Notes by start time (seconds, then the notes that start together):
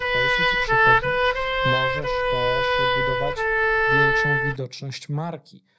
0.00 B4
0.67 A4
1.01 B4
1.34 C5
2.03 B4
3.36 A4